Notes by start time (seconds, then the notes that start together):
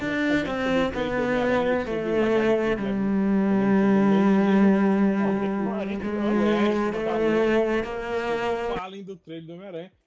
0.00 D4
0.46 C4
0.94 B3
1.85 A3
2.77 G3
6.03 G#3
6.93 A3
7.83 A#3